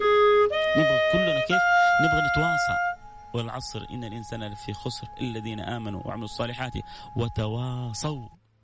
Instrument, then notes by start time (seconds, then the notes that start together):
clarinet
0.00 G#4
0.50 D#5
1.49 F5
2.94 G#5